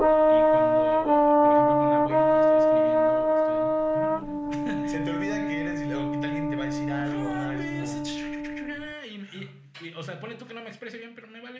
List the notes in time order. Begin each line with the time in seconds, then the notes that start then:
0.00 D#4
1.05 D4
2.10 D#4
4.20 D4